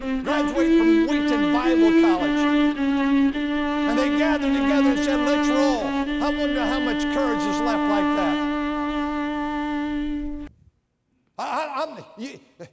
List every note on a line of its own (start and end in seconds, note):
0.00 0.25 C4
0.26 0.54 D4
0.55 1.08 E4
1.08 1.62 D4
1.62 2.17 E4
2.19 2.74 D4
2.76 3.31 C#4
3.33 4.39 D4
4.39 4.94 C#4
4.94 5.77 D4
5.81 6.06 C#4
6.06 10.47 D4